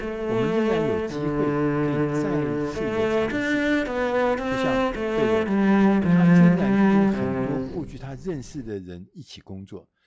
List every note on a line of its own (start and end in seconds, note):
0.00 1.09 A3
1.09 2.74 D3
2.74 3.29 A3
3.31 3.86 D4
3.86 4.38 B3
4.38 4.93 C4
4.94 5.46 A3
5.46 6.02 G3
6.04 6.57 F3
6.57 7.12 G3
7.13 7.68 C3